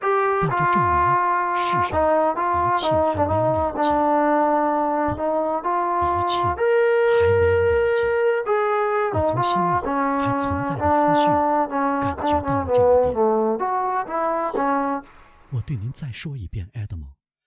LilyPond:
\new Staff \with { instrumentName = "trombone" } { \time 4/4 \tempo 4 = 128 g'4 f'2. | dis'4 f'4 dis'8. d'16 dis'4 | d'2. dis'4 | f'2 ais'2~ |
ais'2 gis'4. dis'8 | f'4 cis'2 d'4~ | d'4 cis'4 d'8 cis'8 b4 | a4 fis'4 e'4 cis'4 | }